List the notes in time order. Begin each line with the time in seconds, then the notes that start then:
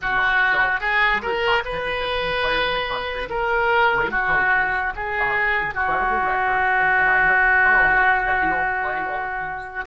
0.01 F#4
0.80 G#4
1.22 A#4
1.64 B4
3.29 A#4
4.11 F#4
4.95 G#4
5.74 F#4